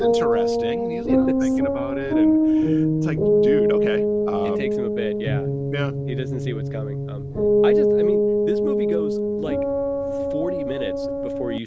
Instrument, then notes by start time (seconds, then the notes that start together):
tuba
0.00 A#3
1.07 C4
1.58 C#4
2.10 D#4
2.62 D#3
3.20 G#3
5.25 C#3
7.35 G#3
9.47 C#4